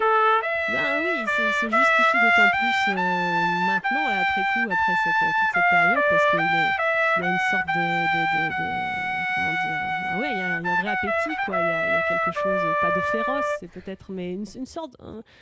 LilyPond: \new Staff \with { instrumentName = "trumpet" } { \time 4/4 \tempo 4 = 141 a'4 e''2 d''4 | e''4 f''4 g''4 a''4~ | a''4 g''2 a''4~ | a''4 f''4 d''4 g''4 |
e''4 fis''4 g''2 | fis''1~ | fis''4 a''8 fis''8 e''8 fis''16 g''16 e''4~ | e''4 d''2. | }